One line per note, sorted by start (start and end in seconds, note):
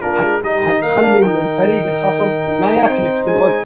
0.00 0.21 A#3
0.00 0.41 D4
0.00 0.41 F4
0.00 0.41 A#4
0.21 0.41 G#3
0.42 0.62 G3
0.42 1.00 D#4
0.42 0.81 G4
0.42 0.82 D#5
0.62 0.82 D#3
0.81 1.21 A#3
0.81 2.84 A#4
0.81 1.22 F5
1.00 1.20 D4
1.21 2.43 D#3
1.21 3.64 D#4
1.21 3.24 G5
2.47 2.87 D#4
2.87 3.25 C4
2.87 3.64 C5
3.25 3.64 G#3
3.25 3.64 G#5